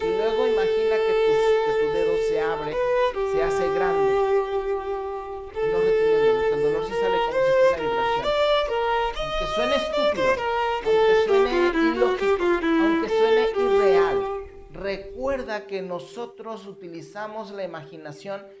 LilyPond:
\new Staff \with { instrumentName = "violin" } { \time 4/4 \tempo 4 = 133 a'1~ | a'2 b'4 g'4~ | g'1~ | g'16 a'2. ais'8.~ |
ais'16 c''4 ais'4 d''4 ais'8.~ | ais'16 dis''4.~ dis''16 d''8 c''8 ais'4 | a'4 g'8 f'8 e'8 fis'8 g'8 f'8 | e'4 a'4 g'2 | }